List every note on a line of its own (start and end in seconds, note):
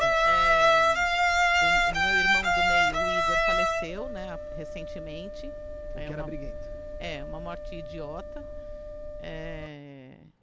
0.00 0.95 E5
0.95 1.91 F5
1.94 2.42 G5
2.44 2.92 F5
2.93 3.87 E5
3.87 9.66 D5